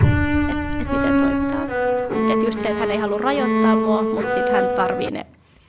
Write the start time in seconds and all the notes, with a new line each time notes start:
0.02 D4
0.85 C#4
1.68 B3
2.14 A3
2.55 G#3
3.36 A3
4.23 B3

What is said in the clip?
että et miten toimitaan. Että just se, että hän ei halua rajoittaa mua, mutta sitten hän tarvii ne